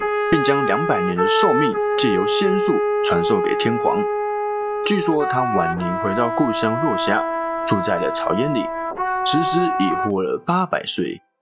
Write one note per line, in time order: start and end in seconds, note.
0.00 1.15 G#4
1.16 1.73 A4
1.73 5.19 G#4
5.19 5.77 F#4
5.78 8.95 E4
8.97 10.10 F#4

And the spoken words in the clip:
并将两百年的寿命借由仙术传授给天皇。据说他晚年回到故乡落霞，住在了草烟里，此时已活了八百岁。